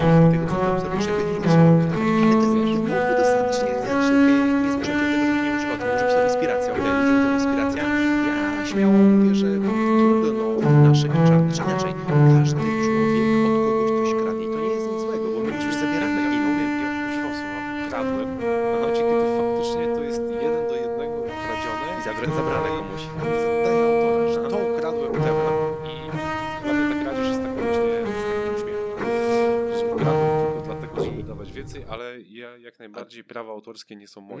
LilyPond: \new Staff \with { instrumentName = "double bass" } { \time 4/4 \tempo 4 = 62 e8 fis8 gis8 e8 a4 b4 | cis'4 d'4 b4 cis'4 | d'4 g4 a4 d8 e8 | fis8 d8 a2. |
d'2~ d'8 c'8 ais4~ | ais2 dis'4 dis4 | ais2 dis4 dis'8 d'8 | c'8 ais8 gis4 ais4 dis4 | }